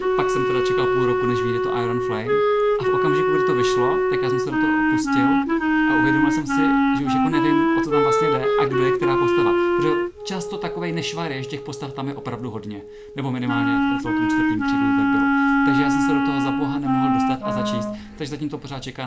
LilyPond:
\new Staff \with { instrumentName = "clarinet" } { \time 4/4 \tempo 4 = 107 fis'1 | gis'4 fis'2. | dis'4 cis'8. e'16 dis'4. cis'8~ | cis'8 c'8 e'4 a'4 gis'8 fis'8 |
f'2 gis'2~ | gis'1 | cis'4 dis'4 cis'2~ | cis'2 c'4 gis4 | }